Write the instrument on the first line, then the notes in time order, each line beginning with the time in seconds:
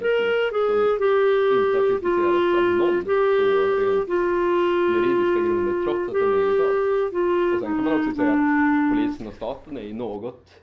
clarinet
0.00 A#4
0.51 G#4
0.98 G4
2.01 F4
3.05 G4
4.07 F4
6.10 G4
7.11 F4
7.61 D#4
8.14 D4